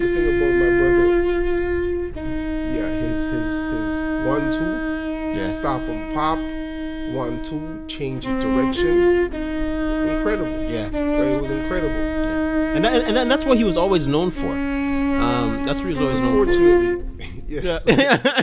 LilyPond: \new Staff \with { instrumentName = "viola" } { \time 4/4 \tempo 4 = 113 f'1 | dis'1~ | dis'1~ | dis'2.~ dis'8 c'8~ |
c'8 f'4 dis'2~ dis'8~ | dis'8 d'4 dis'2~ dis'8~ | dis'2. cis'4~ | cis'2 c'4 f'4 | }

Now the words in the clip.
the thing about my brother, yeah, his his his one two, Yeah. stop him, pop, one two, change direction. Incredible. Yeah. Right. It was incredible. Yeah. And that, and then that's what he was always known for. Um, that's what he was always known for. Unfortunately, yes.